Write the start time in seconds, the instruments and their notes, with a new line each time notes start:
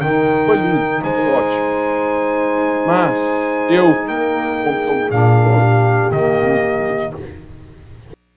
0.00 double bass D#3, saxophone D#4, horn A#4, trumpet G5
1.03 double bass G#3, horn C5, trumpet G#5
4.08 double bass A#3, horn A#4, trumpet G5
4.60 horn G#4
5.10 double bass A#2, saxophone D4, trumpet F5
5.58 horn G4
6.11 double bass D#3, saxophone A#3, trumpet D#5